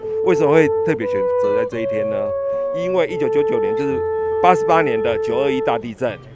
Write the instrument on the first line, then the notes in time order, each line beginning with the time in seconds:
horn
0.00 A4
1.00 B4
1.72 C#5
3.08 A4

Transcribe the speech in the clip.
为什么会特别选择在这一天呢？因为一九九九年就是八十八年的九二一大地震